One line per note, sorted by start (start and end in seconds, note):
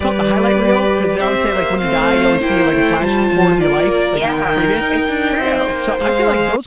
0.00 1.18 G3
0.00 1.79 G4
0.00 1.19 B4
0.00 1.19 D5
1.19 1.50 C4
1.19 3.59 C5
1.19 1.78 E5
1.50 1.80 A#3
1.78 2.42 A3
1.78 2.40 C4
1.78 2.38 F5
2.41 2.72 A#3
2.41 2.99 E4
2.41 3.01 G5
2.72 3.00 A3
2.99 3.30 G3
2.99 4.19 F4
2.99 3.60 A5
3.31 3.61 F3
3.60 4.21 A#3
3.60 5.40 A#4
3.60 4.20 D5
4.20 4.80 D#3
4.20 6.01 D#4
4.20 5.99 G5
4.80 5.08 D#4
5.08 5.37 D4
5.37 5.67 C4
5.37 6.56 C5
5.70 5.99 A#3
5.99 6.56 G#3
5.99 6.56 G#4
5.99 6.56 F5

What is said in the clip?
call it the highlight reel because they always say like when you die, you always see like a flash forward of your life, like yeah, previous. It's true. So I feel like those